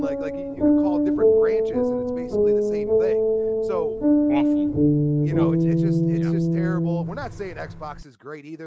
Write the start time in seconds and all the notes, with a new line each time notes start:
0.00 C#4
0.60 D4
1.18 A3
1.73 B3
2.31 G#3
2.87 A3
4.01 D4
4.74 D3
5.32 E3